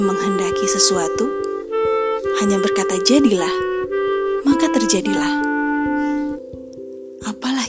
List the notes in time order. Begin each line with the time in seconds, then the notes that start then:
0.00 G4
1.69 A4
2.21 G4
3.34 F#4
3.87 G4
4.46 E4
5.01 D4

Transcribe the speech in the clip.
menghendaki sesuatu, hanya berkata "jadilah", maka terjadilah. Apalah